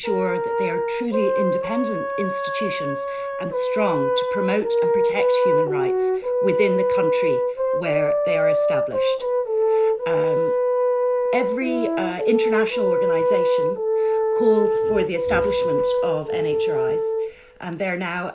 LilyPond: \new Staff \with { instrumentName = "horn" } { \time 4/4 \tempo 4 = 111 ais'2 c''4 cis''4~ | cis''2~ cis''8 b'4.~ | b'8 ais'4 b'4 fis'4 b'8~ | b'2 c''8 d''4.~ |
d''8 c''8 b'8 a'4 b'4.~ | b'4. e'4 a'4 b'8~ | b'4. a'2~ a'8 | b'2 a'2 | }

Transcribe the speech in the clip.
sure that they are truly independent institutions and strong to promote and protect human rights within the country where they are established. Um, every uh, international organisation calls for the establishment of NHRIs, and they're now